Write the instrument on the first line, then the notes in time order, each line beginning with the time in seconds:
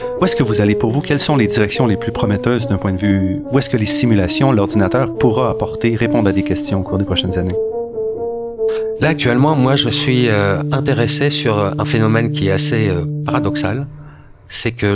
tuba
0.00 B3
0.22 A#3
0.43 G#3
0.85 F#3
1.27 G#3
1.74 A#3
2.13 B3
2.59 C#4
3.01 D4
3.43 C#4
3.85 D4
4.26 D#4
4.71 E4
5.14 A3
6.02 D4
6.64 C#4
6.86 D4
7.06 C4
7.28 A#3
7.50 A3
7.71 A#3
7.93 A3
8.16 A#3
8.56 A3
9.00 D3
13.27 D4